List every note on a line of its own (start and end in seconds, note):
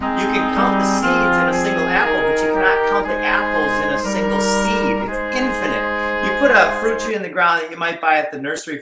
0.00 0.49 G#3
0.00 2.03 C4
0.00 1.01 D#4
0.00 2.04 G#4
0.54 1.03 G3
1.01 2.03 F3
1.01 1.51 F4
1.51 2.53 G#4
2.03 3.04 D#3
2.03 7.11 D#4
2.03 3.05 A#4
2.53 3.03 G4
3.03 4.03 G#3
3.03 4.03 G#4
3.03 4.07 C5
4.03 5.05 G3
4.03 5.05 A#4
4.03 5.09 A#4
5.06 7.09 G#3
5.06 7.10 G#4
5.06 7.11 C5